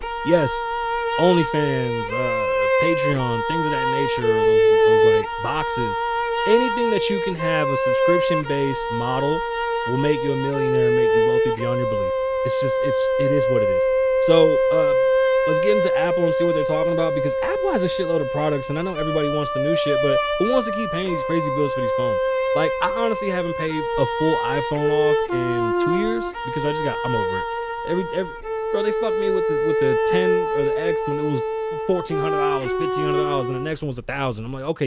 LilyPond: \new Staff \with { instrumentName = "violin" } { \time 4/4 \tempo 4 = 57 ais'2 c''4 ais'4 | a'4 ais'2 c''4 | ais'2 a'4 c''4~ | c''1~ |
c''2 d''2 | c''2~ c''8 ais'4 a'8 | f'4 ais'2 a'4~ | a'2~ a'8 g'8 fis'4 | }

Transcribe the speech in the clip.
Yes, OnlyFans, uh, Patreon, things of that nature, those those like boxes, anything that you can have a subscription based model will make you a millionaire and make you wealthy beyond your belief. It's just it's it is what it is. So uh let's get into Apple and see what they're talking about because Apple has a shitload of products and I know everybody wants the new shit, but who wants to keep paying these crazy bills for these phones? Like I honestly haven't paid a full iPhone off in two years because I just got I'm over it. Every every bro, they fucked me with the with the 10 or the X when it was fourteen hundred dollars, fifteen hundred dollars, and the next one was a thousand. I'm like, okay,